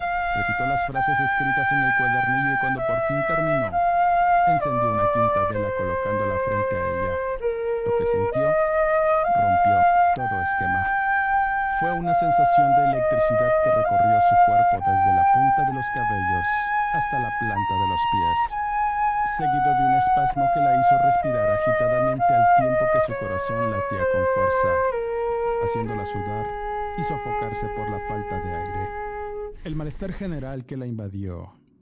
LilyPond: \new Staff \with { instrumentName = "flute" } { \time 4/4 \tempo 4 = 65 f''4 g''2 e''4 | f''4 d''4 c''2 | ais'4 dis''4 f''4 g''4~ | g''4 f''4 dis''4 f''4 |
g''4 gis''2 ais''4 | gis''4 fis''4 f''4 dis''4 | f''8 dis''8 cis''4 c''4 ais'4 | gis'1 | }